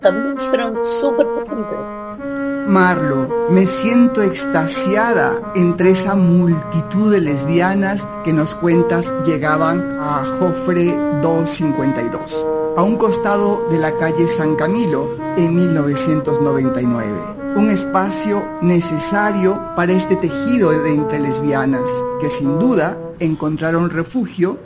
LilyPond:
\new Staff \with { instrumentName = "bassoon" } { \time 4/4 \tempo 4 = 83 cis'8 c'8 ais4 gis4 cis'4 | c'8 ais8 c'4 cis'8 c'8 ais8 gis8 | fis4 gis4 cis4 gis4 | ais8 c'8 cis'4 c'4 d'4 |
dis'4 dis4 ais2~ | ais4 dis'8 cis'8 c'8 ais8 c'16 gis8. | cis'4 dis'4 e'4. dis'8 | cis'8 b8 a4 b4 e4 | }